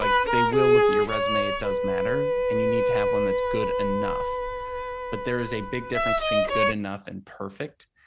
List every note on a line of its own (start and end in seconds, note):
0.00 0.26 B4
0.26 0.52 A#4
0.52 1.06 G#4
1.08 1.62 C#5
1.62 5.93 B4
5.93 6.20 E5
6.20 6.47 D#5
6.49 6.73 C#5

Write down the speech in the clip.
Like they will look at your resume, it does matter, and you need to have one that's good enough. But there is a big difference between good enough and perfect.